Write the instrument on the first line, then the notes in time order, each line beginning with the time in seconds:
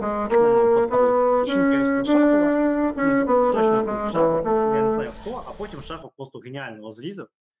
bassoon
0.00 G#3
0.29 A#3
0.89 B3
1.46 C#4
2.05 D4
2.96 C#4
3.26 B3
3.54 A3
3.86 G#3
4.12 E3
4.44 A3